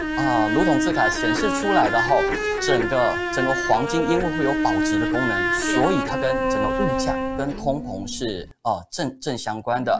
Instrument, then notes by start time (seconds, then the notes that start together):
cello
0.00 D#4
0.94 F4
1.15 D#4
1.40 C#4
1.62 D#4
1.88 F4
2.09 G4
2.34 G#4
2.57 F#4
2.83 F4
3.74 A#3
4.21 D#4
5.14 F4
5.61 D#4
5.84 C#4
6.08 C4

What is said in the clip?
啊，卢统字卡显示出来的后，整个整个黄金因为会有保值的功能，所以它跟整个物价跟通膨是啊、正正相关的。